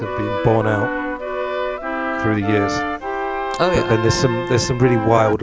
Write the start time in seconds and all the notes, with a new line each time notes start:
0.00 B3 F#4 B4 D5
0.32 E4
0.59 D4 F#4 B4
1.19 F#4 B4 D5
1.76 C4 E4 G4 E5
2.40 D4 A4 D5 F5
2.99 E4 G4 C5 G5
3.58 F4 A5
4.16 F3
4.76 C4 E4 G5
5.08 A#4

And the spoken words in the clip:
have been borne out through the years. Oh but yeah. then there's some there's some really wild